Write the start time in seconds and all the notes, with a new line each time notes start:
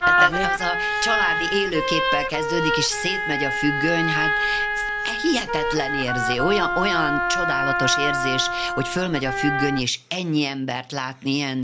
0.00 F4
0.31 G4
0.58 G#4
1.73 C5
2.32 A#4
2.90 G#4
5.47 A#4
5.76 G#4
6.06 F#4
6.37 F4
9.22 G4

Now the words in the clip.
Hát ami... Az a családi élőképpel kezdődik, és szétmegy a függöny, hát hihetetlen érzé, olyan, olyan csodálatos érzés, hogy fölmegy a függöny, és ennyi embert látni, ilyen